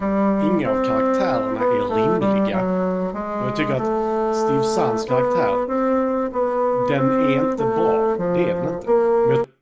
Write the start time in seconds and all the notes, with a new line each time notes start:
0.00 G3
0.63 C4
1.57 B3
1.89 A3
2.19 G3
2.51 F#3
3.13 G#3
3.77 A3
5.07 B3
5.67 C4
6.32 B3
6.95 C4
7.57 A3
8.17 F3
8.86 A#3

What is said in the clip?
inga av karaktärerna är rimliga. Och jag tycker att Steve Zahns karaktär, den är inte bra. Det är den inte. Men jag